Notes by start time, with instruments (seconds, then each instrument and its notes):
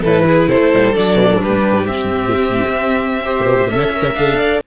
0.00 cello E3, viola E4, violin A4 B4
0.26 violin G#4
0.49 cello A3, violin A4 C5
0.73 cello G3
0.93 cello F#3, viola D4, violin D5
1.42 cello G3, violin G4 B4
1.85 viola C4, cello C4, violin E5
3.24 viola G4, violin C5
3.69 cello C#4, viola A4, violin E5
3.95 viola A#4
4.15 cello D4, viola A4, violin F5
4.39 violin D5